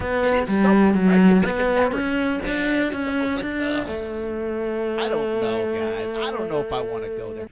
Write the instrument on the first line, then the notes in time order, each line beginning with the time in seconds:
cello
0.00 B3
0.47 G3
0.94 F#3
1.45 B3
1.91 C#4
2.45 D4
2.92 C#4
3.41 D4
3.86 A3